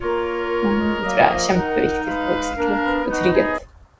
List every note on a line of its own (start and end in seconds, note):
0.00 0.78 A#3
0.00 1.02 F4
0.00 2.07 A#4
0.00 1.01 C#5
0.78 1.03 G#3
1.01 1.28 F#3
1.01 1.54 A#3
1.01 1.52 D#5
1.28 1.52 F3
1.52 2.03 D#3
1.52 2.55 D#4
1.52 2.03 F#5
2.04 2.56 G#3
2.04 2.56 B4
2.04 3.06 F5
2.55 2.82 A#3
2.55 3.06 D4
2.55 3.07 A#4
2.83 3.58 B3
3.06 3.57 D#4
3.06 3.33 F#4
3.06 3.58 D#5
3.33 3.58 G#4